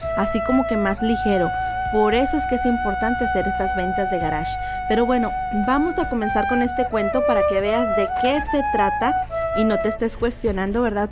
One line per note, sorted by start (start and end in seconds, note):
0.00 0.95 E5
0.96 6.20 F#5
6.20 6.64 G5
6.64 6.88 F#5
6.90 7.12 E5
7.12 7.60 D5
7.64 8.08 E5
8.08 8.31 F#5
8.32 8.44 G#5
8.46 8.55 A5
8.55 9.01 G#5
9.01 9.25 F#5
9.29 10.01 E5